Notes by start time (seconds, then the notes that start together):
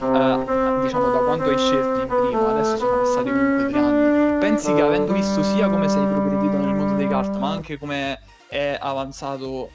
0.00 C3
0.46 C4
0.91 B3
1.38 C4
2.09 B3
2.31 A3
2.79 B3
3.24 C#4
3.71 D4
4.62 D3
5.07 G3